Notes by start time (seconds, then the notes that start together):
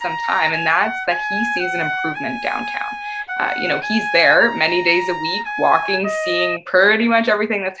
0.00 A#5
0.52 G#5
0.80 F#5
1.09 G#5
1.60 F#5
2.15 G#5
3.27 F#5
3.81 G#5
4.39 A#5
5.44 G#5
6.03 D#5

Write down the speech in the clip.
some time and that's that he sees an improvement downtown uh, you know he's there many days a week walking seeing pretty much everything that's